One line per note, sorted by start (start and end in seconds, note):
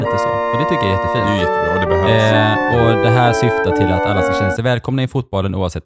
0.00 1.37 A#3
0.00 1.37 F4
0.00 2.52 D5
0.00 1.40 A#5
1.37 1.82 F#3
1.37 1.83 A4
1.37 1.86 A5
1.84 2.27 G3
1.84 2.30 G4
1.84 2.33 A#5
2.27 2.73 D4
2.27 2.75 F#4
2.27 2.76 A5
2.53 2.76 C5
2.75 3.23 E4
2.75 3.21 G4
2.75 3.22 B4
2.75 3.68 G5
3.21 3.68 C#4
3.21 3.66 E4
3.21 3.90 A4
3.66 4.12 D4
3.66 4.13 D4
3.66 4.57 F#5
3.92 4.13 B4
4.13 4.57 A#3
4.13 4.57 C#4
4.13 4.57 C#5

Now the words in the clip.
Lite så. Och det tycker jag är Det jättefint. är ju jättebra och det behövs. Eh, och det här syftar till att alla ska känna sig välkomna i fotbollen oavsett